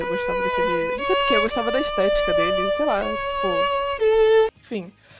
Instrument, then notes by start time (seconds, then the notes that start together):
violin
0.00 B4
0.97 C#5
1.49 D5
3.01 C#5
3.99 A4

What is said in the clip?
Eu gostava daquele. Não sei porquê, eu gostava da estética dele. Sei lá, tipo. Enfim.